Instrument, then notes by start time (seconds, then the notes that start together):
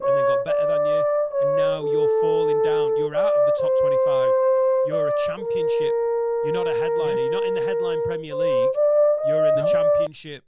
horn
0.00 C#5
0.46 D5
1.31 C#5
1.79 A4
3.13 D5
3.58 C5
4.90 D5
5.37 A#4
8.29 C5
8.74 D5
9.18 D#5
9.62 D5